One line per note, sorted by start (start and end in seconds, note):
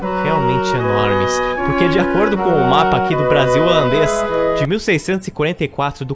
0.00 0.78 F#3
0.00 1.56 F#4
0.00 0.39 B4
0.00 0.77 A#5
0.39 0.78 A#4
0.77 1.57 B3
0.77 1.56 D#5
0.77 2.33 G#5
1.56 2.34 C#4
1.56 2.33 F4
1.56 1.95 C#5
1.98 2.37 B4
2.33 3.11 F#3
2.33 3.89 F#4
2.33 3.11 A#4
2.33 3.10 F#5
3.10 3.89 B3
3.10 4.65 B4
3.10 3.88 D#5
3.88 4.28 G#3
3.88 4.65 G#4
3.88 4.27 E5
4.28 4.65 E3
4.28 4.65 D#5